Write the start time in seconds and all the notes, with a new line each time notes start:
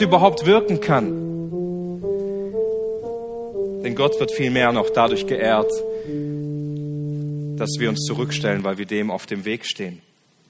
0.00 C4
0.24 A#3
0.51 G#3
1.01 E3
1.50 F3
2.02 G3
2.51 A3
3.03 A#3
3.53 G3
4.01 A3
4.54 A#3
4.77 A3
5.06 G3
5.56 A3
6.05 D3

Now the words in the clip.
überhaupt wirken kann. Denn Gott wird vielmehr noch dadurch geehrt, dass wir uns zurückstellen, weil wir dem auf dem Weg stehen.